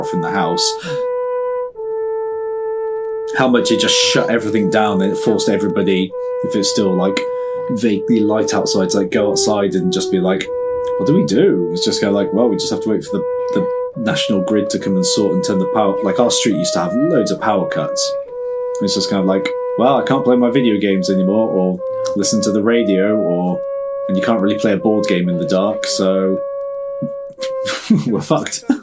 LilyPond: \new Staff \with { instrumentName = "horn" } { \time 4/4 \tempo 4 = 69 a'4 b'4 a'2 | b'4 a'2 b'4~ | b'4 a'4. g'8 fis'4 | b'4 a'2 b'4 |
cis''4 b'2 dis''4 | cis''4 b'2. | cis''4 c''8 cis''8 dis''4 cis''4~ | cis''8 c''8 cis''2~ cis''8 c''8 | }